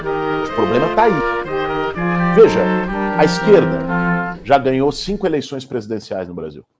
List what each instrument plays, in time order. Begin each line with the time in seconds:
0.00 cello D#3, saxophone G4, oboe A#4 D#5
0.48 cello A3, saxophone F4, oboe C5
0.96 cello A#3, oboe A#4 D5
1.44 cello D#3, saxophone G4, oboe C5 D#5
1.68 oboe A#4
1.94 cello F3, saxophone F4, oboe G#4 D5
2.18 oboe G4
2.40 cello F#3, saxophone D#4, oboe A4 C5
2.87 cello G3, saxophone D4, oboe G4 A#4
3.14 cello F3
3.38 cello E3, saxophone C4
3.86 cello F3, oboe F4 A4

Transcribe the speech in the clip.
O problema está aí. Veja, a esquerda já ganhou cinco eleições presidenciais no Brasil,